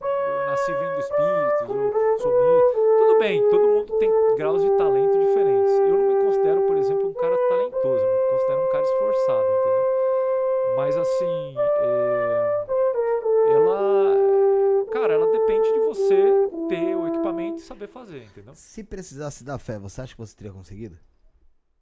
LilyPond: \new Staff \with { instrumentName = "horn" } { \time 4/4 \tempo 4 = 109 cis''2 d''4 gis'8 a'8 | b'4 a'4 gis'4 a'4 | g'1~ | g'4 b'4 c''2~ |
c''1~ | c''4 d''2 c''8 ais'8 | a'4 g'2 a'4~ | a'4 g'4 e'2 | }